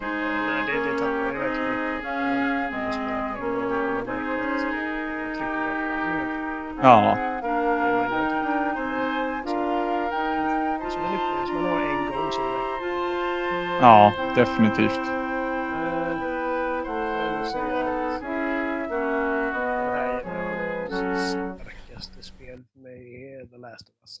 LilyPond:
<<
  \new Staff \with { instrumentName = "flute" } { \time 4/4 \tempo 4 = 89 c''4 cis''4 dis''4 f''4 | dis''4 cis''4 c''4 ais'4~ | ais'2 fis''4 f''4 | g''4 gis''4 f''4 g''4 |
a''4 ais''2 a''4~ | a''4 g''2.~ | g''4 fis''2 e''4~ | e''4 dis''4 cis''8 b'8 a'4 | }
  \new Staff \with { instrumentName = "oboe" } { \time 4/4 gis'4. g'8 gis'2~ | gis'4. g'8 gis'2 | g'2 gis'4 ais'4~ | ais'4 c''4 ais'2 |
c''4 d''4 c''2~ | c''1 | b'4 c''4 b'8 a'8 gis'4 | fis'2 gis'4 fis'4 | }
  \new Staff \with { instrumentName = "clarinet" } { \time 4/4 dis'4 cis'4 dis'4 cis'4 | c'4 cis'4 dis'2~ | dis'2. d'4 | dis'2 f'4 dis'4 |
f'2 g'4 f'4~ | f'4 e'2.~ | e'2 dis'4 e'4 | cis'4 b4 gis4 cis'4 | }
  \new Staff \with { instrumentName = "bassoon" } { \time 4/4 gis4 ais4 c'4 cis'4 | gis4 ais4 c'8 cis'8 dis'4~ | dis'2 c'4 ais4 | dis'8 d'8 c'4 d'4 dis'4~ |
dis'4 d'4 e'4 f'4 | f4 c'2. | b4 a4 b4 cis'4 | ais4 b4 f4 fis4 | }
>>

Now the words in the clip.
Jag menar, det, det tappar jag verkligen mycket av när man, man har spelat en gång och man märker att man trycker bara fram egentligen. Ja, Det, man gör inte mycket mer. Men alltså, som, som en upplevelse man har en gång så är det verkligen hur bra som helst. ja, definitivt. Eh, jag får ändå säga att den här generationens starkaste spel för mig är The Last of Us.